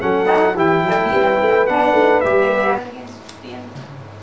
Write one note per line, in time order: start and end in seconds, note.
0.00 0.56 F#3
0.00 0.26 C#4
0.00 0.55 A4
0.00 0.56 F#5
0.26 0.54 D#4
0.55 0.83 E3
0.55 1.67 E4
0.55 0.83 G4
0.55 1.66 G5
0.83 1.10 F#3
0.83 1.12 A4
1.10 1.38 G3
1.10 2.78 B4
1.41 1.68 A3
1.66 1.92 B3
1.66 2.24 D4
1.66 2.20 F#5
1.92 2.19 A3
2.20 2.78 G3
2.20 2.78 G4
2.20 2.76 E5